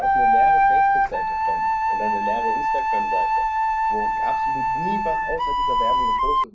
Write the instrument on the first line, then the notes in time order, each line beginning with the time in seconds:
flute
0.00 G5
1.11 A5
5.38 B5
6.18 C6